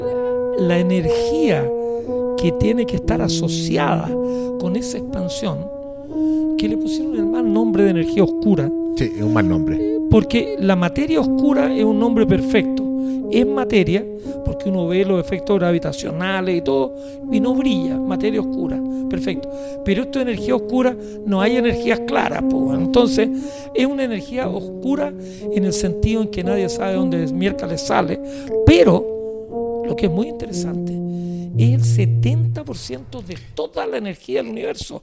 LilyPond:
\new Staff \with { instrumentName = "tuba" } { \time 4/4 \tempo 4 = 59 b4 ais4 b4 e4 | b4 cis'4 dis'4 e'4~ | e'4 dis'4 cis'4 c'4~ | c'4 gis4 cis'2~ |
cis'4 c'2 cis'4 | gis4 ais4 c'4 cis'4 | fis4 gis4 ais8 c'8 cis'4 | a4 ais4 f4 ais,4 | }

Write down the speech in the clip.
la energía que tiene que estar asociada con esa expansión, que le pusieron el mal nombre de energía oscura. Sí, es un mal nombre. Porque la materia oscura es un nombre perfecto. Es materia, porque uno ve los efectos gravitacionales y todo, y no brilla, materia oscura, perfecto. Pero esto de energía oscura, no hay energías claras, entonces es una energía oscura en el sentido en que nadie sabe dónde miércoles sale, pero lo que es muy interesante, es el 70% de toda la energía del universo.